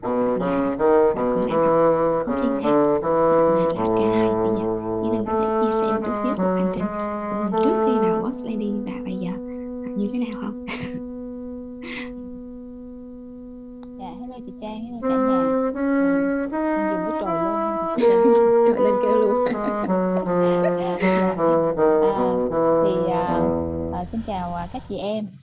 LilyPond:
\new Staff \with { instrumentName = "bassoon" } { \time 4/4 \tempo 4 = 80 b,8 cis8 dis8 b,8 e4 cis8 d8 | e4 a,2 a4 | gis8 fis8 gis4 a4 b4~ | b1~ |
b1 | c'4 cis'4 dis'4 e'4 | ais4 b4 gis8 fis8 f4 | fis8 e8 dis8 b,8 e4 e,4 | }